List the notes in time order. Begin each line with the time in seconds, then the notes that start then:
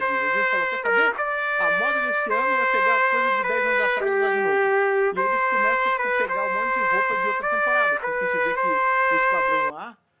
0.00 C5
0.83 A#4
1.17 D5
2.30 C5
3.43 B4
4.01 G4
5.16 C5
5.98 B4
6.29 C5
7.41 D5
8.02 B4
8.56 C5